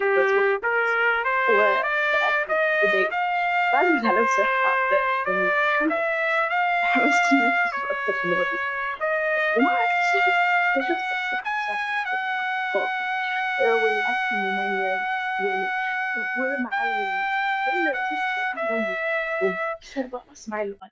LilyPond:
\new Staff \with { instrumentName = "trumpet" } { \time 4/4 \tempo 4 = 97 g'4 ais'4 c''4 d''4 | dis''4 f''4. c''4.~ | c''8 d''4 e''4 f''4.~ | f''8 cis''2 dis''4 f''8~ |
f''4. fis''4 gis''4 fis''8~ | fis''1~ | fis''2. g''4~ | g''4 fis''4 e''2 | }